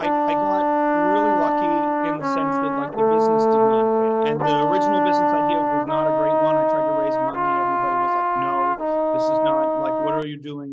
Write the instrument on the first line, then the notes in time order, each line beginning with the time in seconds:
trombone
0.00 D4
2.19 C#4
2.93 A3
4.41 D4
5.87 D#4
7.33 F4
8.78 D#4